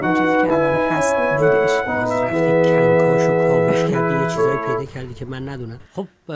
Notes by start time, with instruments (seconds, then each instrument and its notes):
0.00 tuba D#4, trombone F#4, horn B4, trumpet F#5
0.48 tuba E4, trombone E4, trumpet G#5
0.73 tuba D#4
0.94 tuba C#4, horn C#5
1.16 tuba B3
1.38 tuba A3, trumpet F#5
1.84 tuba B3, trombone D#4, horn B4
2.09 trumpet E5
2.28 tuba E3, trombone B3, horn G#4
3.92 trombone E4, trumpet B4
4.35 tuba A3, horn A4, trumpet C#5